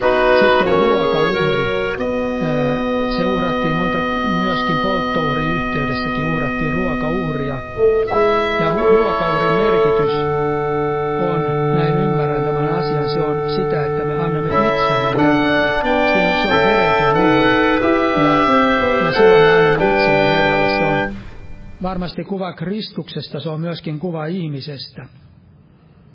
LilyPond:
<<
  \new Staff \with { instrumentName = "oboe" } { \time 4/4 \tempo 4 = 91 b'4 cis''2 dis''4~ | dis''1~ | dis''1~ | dis''16 e''4 cis''2 fis''8.~ |
fis''1~ | fis''2 e''4 fis''4 | g''2 fis''4 e''4~ | e''4 fis''4 g''2 | }
  \new Staff \with { instrumentName = "clarinet" } { \time 4/4 fis'4. gis'8 ais'4 b'4~ | b'1~ | b'1~ | b'4~ b'16 a'2~ a'8.~ |
a'1~ | a'1 | d''4 e''4 b'2 | c''2 b'2 | }
  \new Staff \with { instrumentName = "trombone" } { \time 4/4 dis'4 cis'4 fis'2~ | fis'1~ | fis'1~ | fis'16 e'2. d'8.~ |
d'1~ | d'2 e'4 d'4~ | d'4 a'2 g'4~ | g'4 a'4 d'2 | }
  \new Staff \with { instrumentName = "tuba" } { \time 4/4 b4 ais4 fis4 b4~ | b1~ | b2.~ b8. a16~ | a16 gis4 a2 d8.~ |
d1~ | d2 cis'4 d'4 | b4 cis'4 dis'4 e'8 d'8 | c'8 b8 a4 g2 | }
>>